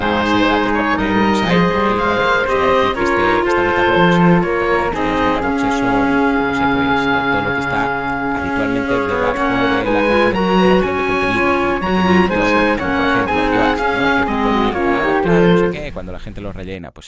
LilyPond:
<<
  \new Staff \with { instrumentName = "oboe" } { \time 4/4 \tempo 4 = 122 c''4. cis''8 dis''2 | f''4 dis''4 cis''4 c''4~ | c''4 cis''4 dis''4 f''4~ | f''1~ |
f''2. fis''4 | gis''4 ais''4 gis''2 | ais''4 gis''4 fis''4 gis''8 fis''8 | f''4 dis''4 cis''4 c''4 | }
  \new Staff \with { instrumentName = "flute" } { \time 4/4 gis'2 ais'4 c''4~ | c''2 ais'4 a'4~ | a'4 ais'4 gis'2~ | gis'1~ |
gis'2 cis''2 | b'4 ais'8 b'8 cis''2~ | cis''4 c''4 cis''4 gis'4~ | gis'4. fis'8 f'8 g'8 a'4 | }
  \new Staff \with { instrumentName = "clarinet" } { \time 4/4 dis'2. gis'4~ | gis'4 g'4 f'2~ | f'2 dis'4 cis'4~ | cis'1~ |
cis'2 gis'4 cis'4 | dis'8 f'8 fis'2 f'4 | fis'8 f'8 dis'4 cis'4 dis'4 | cis'4 c'4 cis'8 dis'8 f'4 | }
  \new Staff \with { instrumentName = "cello" } { \time 4/4 gis,4 gis4 g4 f8 g8 | gis8 ais8 c'4 cis'8 dis'8 f'4 | f4 ais4 c'4 cis'4~ | cis'4 cis2.~ |
cis4 cis'4. b8 ais4 | gis4 fis4 cis'2 | fis4 gis4 ais4 c'4 | cis'4 gis4 ais4 f4 | }
>>